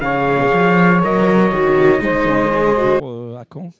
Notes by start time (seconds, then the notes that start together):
0.00 C#3 G#4 C#5 F5
0.53 F3
1.02 F#3 A#4 D#5
1.52 D#3 F#4
1.98 G#3 D#4 C5
2.54 G#4
2.76 F#4